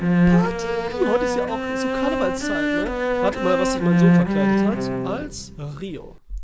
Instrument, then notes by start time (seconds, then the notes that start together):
cello
0.00 F3
0.45 A#3
0.91 B3
1.48 C4
2.41 D4
2.86 B3
3.34 C4
3.80 F3
4.25 G3
4.72 C3